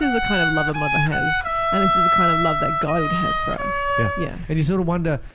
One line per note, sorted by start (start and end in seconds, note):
0.00 0.71 F#5
0.73 1.09 G#5
1.11 1.44 F#5
1.44 2.86 E5
2.86 3.56 D#5
3.56 4.28 C#5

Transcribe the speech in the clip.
is the kind of love a mother has, and this is the kind of love that God would have for us. Yeah. yeah. And you sort of wonder,